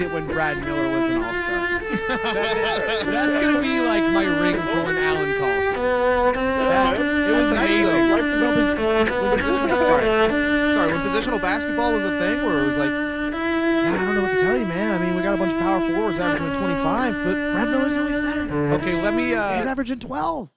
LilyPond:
\new Staff \with { instrumentName = "cello" } { \time 4/4 \tempo 4 = 99 g'8 f'8 e'4 f'4 a'4~ | a'4 d'4 e'4 d'8 e'8 | fis'8 g'4 b4 c'4 d'8~ | d'8 e'4 d'4 a8 b8 cis'8 |
b8 a8 d'4 cis'8 d'4.~ | d'2 e'4 fis'4 | e'2~ e'8. d'16 cis'4 | d'2~ d'8 d8 e'4 | }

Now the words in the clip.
it when Brad Miller was an all-star. That- that's going to be like my ring for when Alan calls. yeah, that- man. It was That's nice amazing. though. When, posi- when position, sorry, sorry, when positional basketball was a thing, where it was like, yeah, I don't know what to tell you, man. I mean, we got a bunch of power forwards averaging twenty five, but Brad Miller's the only center. Okay, let me uh He's averaging twelve.